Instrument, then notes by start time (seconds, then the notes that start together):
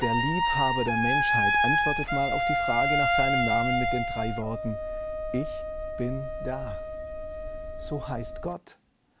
violin
0.00 A#5
0.88 G#5
2.07 F5
4.41 D#5